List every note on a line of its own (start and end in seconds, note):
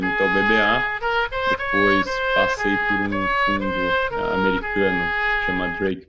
0.01 1.01 G#4
1.01 1.26 A#4
1.31 1.57 C5
1.58 2.05 C#5
2.05 2.57 C5
2.57 3.08 G#4
3.11 3.59 C#5
3.59 4.10 C5
4.10 4.61 A#4
4.61 5.90 G#4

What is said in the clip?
no Itaú BBA, depois passei por um fundo americano que chama Drake